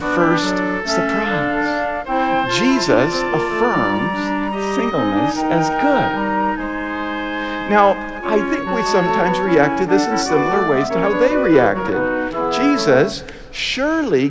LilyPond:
<<
  \new Staff \with { instrumentName = "flute" } { \time 4/4 \tempo 4 = 146 d''2 e''4 f''4~ | f''4 g''4 a''2~ | a''4 ais''2. | gis''4 g''2 ais''4 |
gis''1~ | gis''4 a''2 gis''4 | fis''2 e''4 d''4 | cis''4 b'4 gis'4 a'4 | }
  \new Staff \with { instrumentName = "oboe" } { \time 4/4 fis'8 g'8 a'2.~ | a'4 c''2 d''4~ | d''2. dis''4~ | dis''4 ais'2. |
c''1 | cis''1 | a'4 d''4. cis''4 b'8~ | b'8 ais'8 fis'4 e'2 | }
  \new Staff \with { instrumentName = "clarinet" } { \time 4/4 d'2 cis'4 d'4~ | d'4 e'4 f'2~ | f'2 d'4 g'4 | dis'1~ |
dis'1 | f'4 fis'2 e'4 | d'8 e'8 fis'4 b8 cis'8 d'8 fis'8 | g'8 fis'16 e'16 dis'4 b4 a4 | }
  \new Staff \with { instrumentName = "bassoon" } { \time 4/4 b4 fis4 a4 d4 | d'4 c'4 f'8 e'8 d'8 c'8 | ais8 a8 g2. | c'8 d'8 dis'2 g4 |
gis1 | cis'4 fis8 gis8 a8 b8 cis'4 | d'8 cis'8 b8 a8 gis8 ais8 b4 | e8 fis8 b,4 e4 cis4 | }
>>